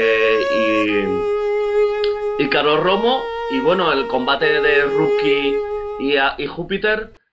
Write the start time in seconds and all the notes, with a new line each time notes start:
0.00 C#5
0.87 G#4
2.64 A#4
4.38 G#4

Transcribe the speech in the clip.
y, y Carlos Romo, y bueno, el combate de Rookie y, y Júpiter,